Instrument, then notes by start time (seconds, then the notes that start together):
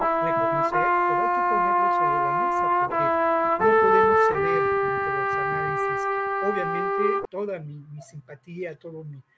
trombone
0.00 E4
0.72 F4
2.90 E4
3.60 A4
4.34 G4